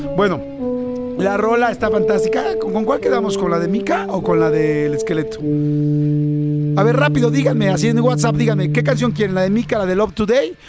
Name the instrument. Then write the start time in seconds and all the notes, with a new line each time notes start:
tuba
0.00 C#4
0.58 B3
1.83 A3
3.00 G3
4.22 A3
5.39 D3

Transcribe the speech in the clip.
Bueno. La rola está fantástica. ¿Con, cuál quedamos? ¿Con la de Mika o con la del esqueleto? A ver, rápido, díganme, así en WhatsApp, díganme, ¿qué canción quieren? ¿La de Mika, la de Love Today?